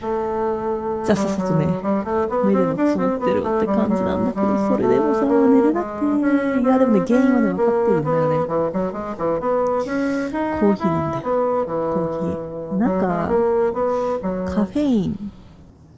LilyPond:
\new Staff \with { instrumentName = "bassoon" } { \time 4/4 \tempo 4 = 131 a2~ a8 g8 fis4 | g8 a8 b8 c'8 d'8 c'8 b8 a8 | g8 fis4 g4 a4 ais8~ | ais8 gis4 cis'4 c'4 cis'8~ |
cis'8 ais4 b4 e8 fis8 gis8 | e8 b4 cis'4 dis'4 e'8~ | e'8 b4 e2~ e8 | fis8 gis8 ais4 b4 fis4 | }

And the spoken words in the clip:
じゃあさっさとね、目でもつむってるよって感じなんだけど、それでもさ、寝れなくて、いやでもね、原因はね、分かってるんだよね。コーヒーなんだよ。コーヒー。なんか、カフェイン